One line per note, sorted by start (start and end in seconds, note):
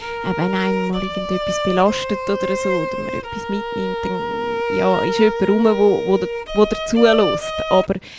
0.00 0.92 A#4
0.93 1.85 D5
1.86 3.23 C5
3.23 6.46 A#4
6.46 6.92 D#5
6.96 7.40 D5
7.40 7.86 D#5